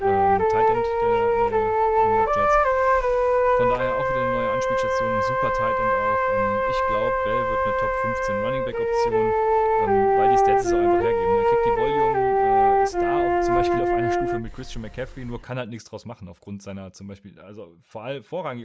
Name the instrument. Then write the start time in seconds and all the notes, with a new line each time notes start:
flute
0.00 G4
0.38 A4
0.74 A#4
1.51 A4
2.26 D5
2.64 C5
3.01 B4
3.78 C5
8.72 A#4
9.10 A4
9.86 G4
10.63 F4
11.01 A#4
11.75 A4
12.13 G4
12.92 F4